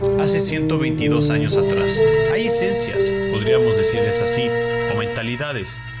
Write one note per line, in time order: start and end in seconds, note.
0.00 0.47 G3
0.47 0.96 D#3
0.98 1.48 D3
1.50 1.95 G3
1.95 2.44 A3
2.44 2.93 A#3
2.93 3.42 G3
3.44 3.93 A3
3.93 5.16 A#3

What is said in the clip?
hace 122 años atrás. Hay esencias, podríamos decirles así, o mentalidades,